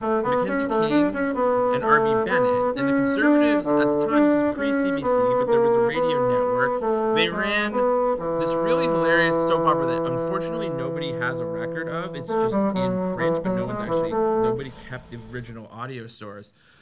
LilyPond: \new Staff \with { instrumentName = "bassoon" } { \time 4/4 \tempo 4 = 132 a8 b8 cis'8 a8 d'8 cis'8 b4 | a4 b4 cis'4 d'4 | d4 d'4 cis'4 b4 | ais4 b2 a4 |
gis4 b4 e2~ | e1~ | e2. a8 g8 | fis4 e8 fis8 gis8 e8 a4 | }